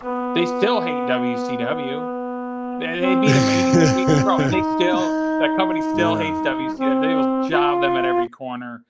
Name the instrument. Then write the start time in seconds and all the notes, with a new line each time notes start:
saxophone
0.01 B3
2.99 C4
4.49 D#4
6.77 C4
7.50 F4